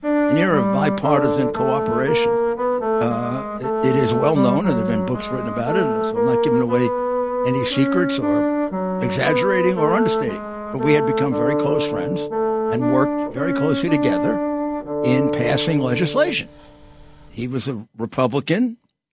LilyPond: \new Staff \with { instrumentName = "bassoon" } { \time 4/4 \tempo 4 = 117 d'4 g4 d4 a4 | ais4 b8 a8 gis4 a4~ | a8 g8 fis4 gis4 a4 | ais4 b2 cis'4 |
d'4 fis4 b4 a4 | gis4 a4 d2 | a4 d'4 cis'4 d'4~ | d'4 d2. | }